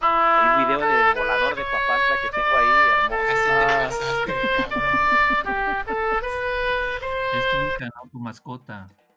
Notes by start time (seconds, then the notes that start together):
0.01 E4
0.80 A4
1.15 B4
1.56 C#5
2.32 D5
3.10 A4
3.90 A#4
4.27 C5
4.70 D5
5.44 G4
5.86 A4
6.22 B4
7.01 C5